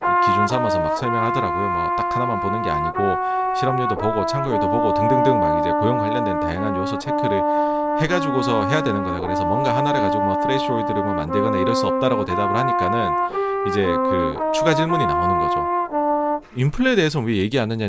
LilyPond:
\new Staff \with { instrumentName = "trombone" } { \time 4/4 \tempo 4 = 117 f'4 dis'4 f'2~ | f'4.~ f'16 fis'2 e'16~ | e'8. d'2.~ d'16~ | d'8. cis'4 d'2 cis'16~ |
cis'2 d'2~ | d'2 c'2 | f'2 g'4 c'4 | dis'4 f'2 d'4 | }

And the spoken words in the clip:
기준 삼아서 막 설명하더라고요. 뭐 딱 하나만 보는 게 아니고 실업률도 보고 참가율도 보고 등등등 막 이제 고용 관련된 다양한 요소 체크를 해가지고서 해야 되는 거다. 그래서 뭔가 하나를 가지고 뭐 threshold를 뭐 만들거나 이럴 수 없다라고 대답을 하니까는 이제 그 추가 질문이 나오는 거죠. 인플레에 대해서 왜 얘기 안 하냐?